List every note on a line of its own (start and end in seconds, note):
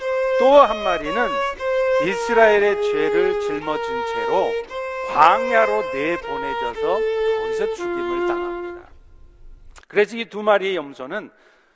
0.00 0.51 C5
0.51 1.03 D#5
1.04 1.56 C#5
1.58 2.07 C5
2.07 2.59 A#4
2.60 3.61 G#4
3.61 4.64 A#4
4.69 6.22 C5
6.22 6.73 A#4
6.74 7.78 A4
7.78 8.81 F4